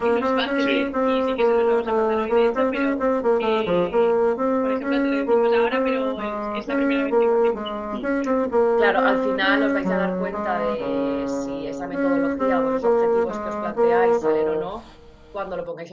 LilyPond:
\new Staff \with { instrumentName = "bassoon" } { \time 4/4 \tempo 4 = 131 ais8 c'8 cis'4 c'4 ais4 | a4 ais8 c'8 cis'8 c'8 ais8 a8 | f8 ais4 c'4 cis'4 ais8~ | ais8 c'4 gis4 cis'4 ais8~ |
ais8 gis4 cis'8 c'8 ais4 c'8~ | c'8 cis'4 fis4 gis4 cis8~ | cis2 cis'4 c'4 | ais4 gis4 ais4 dis4 | }